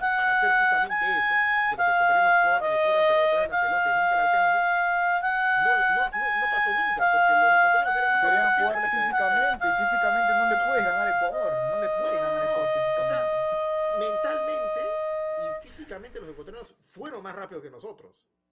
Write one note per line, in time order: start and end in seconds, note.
0.00 0.87 F#5
0.88 1.75 G#5
1.77 2.60 F5
2.60 3.47 D#5
3.51 5.21 F5
5.21 6.08 F#5
6.11 6.98 G#5
6.99 7.83 F5
7.83 8.70 F#5
8.72 9.11 G#5
9.11 9.55 F#5
9.59 11.31 F5
11.31 15.66 D#5